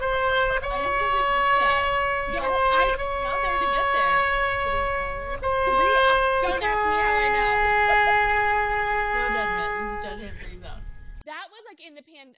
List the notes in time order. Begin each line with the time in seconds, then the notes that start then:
0.00 C5
0.61 C#5
2.42 C5
2.97 C#5
5.41 C5
6.61 G#4